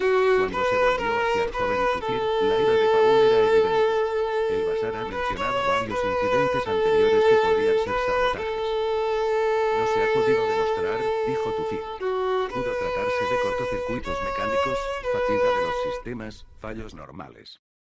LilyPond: \new Staff \with { instrumentName = "violin" } { \time 4/4 \tempo 4 = 120 fis'4 b'4 ais'4 b'4 | a'1~ | a'2~ a'16 b'8 cis''4 b'16~ | b'4~ b'16 a'2~ a'8 b'16~ |
b'8. a'2.~ a'16~ | a'1 | fis'4 b'2. | cis''2 b'2 | }